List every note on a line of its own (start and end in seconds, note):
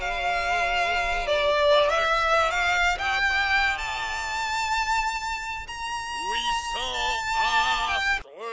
0.00 1.26 F5
1.26 1.89 D5
1.89 2.50 E5
2.50 2.98 F5
2.98 3.77 G5
3.77 5.66 A5
5.67 6.93 A#5
6.93 7.87 A5
7.87 8.19 G5